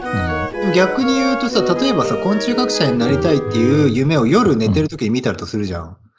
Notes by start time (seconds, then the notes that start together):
0.00 B3 D#4 D#5 F#5
0.27 A#3 C#5
0.51 G#3 F4 B4 G#5
0.77 D#4 F#5
1.00 A#3 C#4 C#5 F5
1.49 B3 F#4 D#5
1.75 G#4
1.98 G3 A#3 A#4
2.23 D#4 C#5
2.48 G#3 B4
2.73 G#4
2.95 D#3 C#4 G4 A#4
3.20 B3 G#4
3.44 G#2
3.50 D#4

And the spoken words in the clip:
うん、うん、でも逆に言うとさ、例えばさ、昆虫学者になりたいっていう夢を夜寝てる時に見たらとするじゃん。